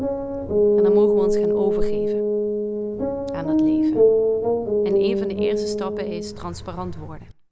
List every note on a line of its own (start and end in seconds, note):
0.00 0.48 C#4
0.48 2.98 G#3
2.99 3.44 C#4
3.44 3.92 D#4
3.94 4.42 A3
4.42 4.65 A#3
4.65 4.89 G#3
4.89 5.36 G3
5.36 6.31 G#3